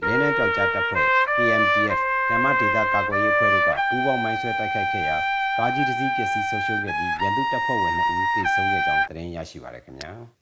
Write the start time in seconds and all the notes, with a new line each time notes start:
0.02 A#4
0.94 C5
1.26 D5
1.89 C5
3.11 D5
3.76 G5
6.86 G#5
7.18 A#5
8.43 G5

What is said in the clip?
အလင်းနှံပြောက်ကြားတပ်ဖွဲ့ KMDF ကမ္မဒေသကာကွယ်ရေးအဖွဲ့တို့ကပူးပေါင်းမိုင်းဆွဲတိုက်ခိုက်ခဲ့ရာ ကားကြီးတစ်စီးပျက်စီးဆုံးရှုံးခဲ့ပြီးရန်သူတပ်ဖွဲ့ဝင်2ဦးသေဆုံးခဲ့ကြောင်းသတင်းရရှိပါရခင်ဗျာ